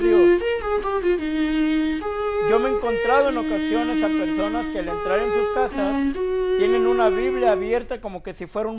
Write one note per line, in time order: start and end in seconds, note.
0.00 0.40 F4
0.40 0.61 A#4
0.61 0.82 G#4
0.83 1.02 G4
1.02 1.18 F4
1.18 1.99 D#4
2.01 2.82 G#4
2.84 3.25 A#4
3.25 4.87 D#4
4.87 5.69 G#4
5.71 6.12 C#4
6.14 7.77 F#4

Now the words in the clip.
Dios. Yo me he encontrado en ocasiones a personas que al entrar en sus casas tienen una Biblia abierta como que si fuera un